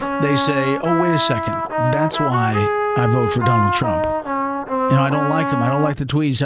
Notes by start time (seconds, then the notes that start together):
0.00 C#4
0.84 E4
1.69 D#4
2.12 E4
2.32 F#4
2.53 G#4
3.40 F4
3.82 D#4
4.24 C#4
4.67 C4
5.11 C#4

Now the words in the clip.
they say, oh, wait a second. That's why I vote for Donald Trump. You know, I don't like him. I don't like the tweets.